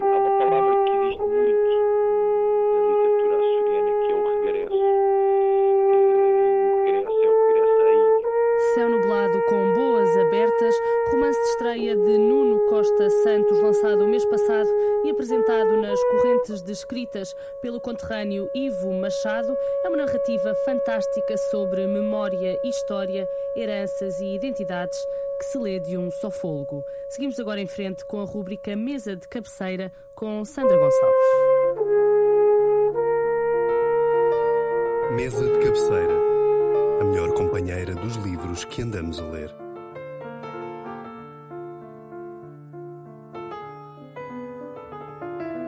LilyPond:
\new Staff \with { instrumentName = "horn" } { \time 4/4 \tempo 4 = 51 g'4 gis'2. | g'2 a'4 ais'4~ | ais'2 gis'2~ | gis'4 a'8 b'8 cis''2~ |
cis''1~ | cis''1~ | cis''2 c''4 gis'4 | ais'2 gis'2 | }